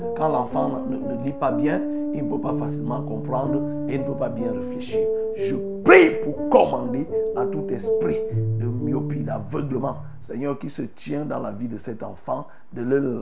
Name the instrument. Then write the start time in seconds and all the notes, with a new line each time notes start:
tuba
0.00 A#3
0.51 C4
1.01 C#4
1.48 D4
2.44 D3
3.45 D4
3.95 C#4
4.38 B3
4.90 A3
5.37 G3
5.84 A3
6.36 D4
6.59 C#4
6.83 B3
7.09 A3
7.33 G3
7.83 A3
8.30 A2
8.78 D3